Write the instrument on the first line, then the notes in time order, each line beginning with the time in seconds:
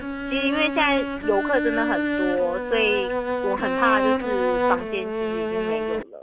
cello
0.00 C#4
1.21 D4
2.37 B3
3.59 C4
4.20 B3
4.78 A3